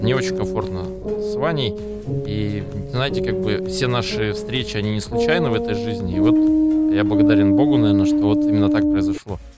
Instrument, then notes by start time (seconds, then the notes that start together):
tuba
0.00 F#3
1.04 G#3
2.07 C#3
3.09 F#3
4.10 G#3
5.11 A#3
6.12 D#4
7.11 D4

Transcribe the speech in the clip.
Мне очень комфортно с Ваней, и знаете, как бы все наши встречи, они не случайны в этой жизни, и вот я благодарен Богу, наверное, что вот именно так произошло.